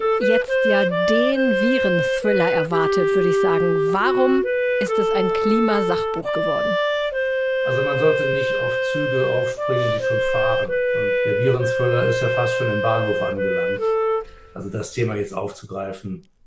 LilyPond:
\new Staff \with { instrumentName = "clarinet" } { \time 4/4 \tempo 4 = 135 a'8 b'8 c''4 d''4 c''4~ | c''4 b'4 g'2~ | g'4 fis'4 b'4 a'4~ | a'2 d''2 |
c''1~ | c''4. d''4 c''4. | b'2 c''2~ | c''2 b'4 a'4 | }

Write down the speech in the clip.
jetzt ja den Virenthriller erwartet, würde ich sagen. Warum ist es ein Klimasachbuch geworden? Also man sollte nicht auf Züge aufspringen, die schon fahren. Und der Virenthriller ist ja fast schon im Bahnhof angelangt. Also das Thema jetzt aufzugreifen,